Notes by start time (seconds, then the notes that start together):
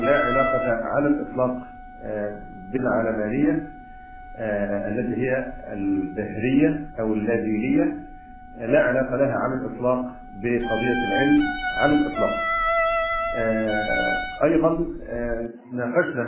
0.00 E5
0.75 F#5
10.62 G5
11.39 F#5
12.14 E5
13.66 F#5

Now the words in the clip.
لا علاقة على الإطلاق بالعلمانية التي هي الدهرية أو اللادينية لا علاقة لها على الإطلاق بقضية العلم على الإطلاق. أيضا ناقشنا